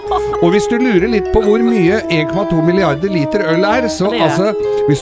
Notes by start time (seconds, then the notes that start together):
0.02 G#4
1.00 F#4
1.99 E4
3.00 D#4
4.04 E4
4.47 G#4